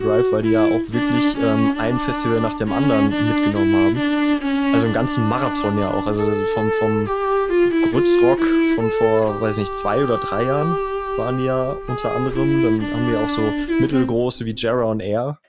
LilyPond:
\new Staff \with { instrumentName = "viola" } { \time 4/4 \tempo 4 = 136 fis'4 e'4 d'4 cis'4 | d'2 cis'4 d'4 | e'4 d'4 cis'4 d'4~ | d'2 a'2 |
g'4 f'8 e'8 f'4 e'4 | a'4 g'2.~ | g'2. gis'4 | e'4 d'2 e'8 c'8 | }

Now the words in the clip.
Drive, weil die ja auch wirklich ähm, ein Festival nach dem anderen mitgenommen haben. Also einen ganzen Marathon ja auch. Also vom, vom Grützrock von vor, weiß nicht, zwei oder drei Jahren waren die ja unter anderem. Dann haben die auch so mittelgroße wie Jera und Air